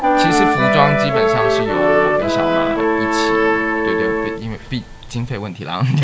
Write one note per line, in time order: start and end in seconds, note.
0.00 0.26 B3
0.00 0.55 D4
0.00 1.07 D5
0.00 0.29 G5
0.26 0.53 A3
0.26 0.56 F#5
0.57 1.11 G3
0.57 1.11 B4
0.57 1.67 E5
1.07 1.66 A3
1.07 1.38 A4
1.07 1.62 C#5
1.40 1.66 G4
1.64 2.20 D3
1.64 2.20 F#4
1.64 2.19 A4
1.64 2.21 D5
2.20 2.74 G#3
2.20 4.40 E4
2.20 2.75 B4
2.20 2.76 E5
2.74 4.39 A3
2.74 4.42 A4
2.74 4.41 C#5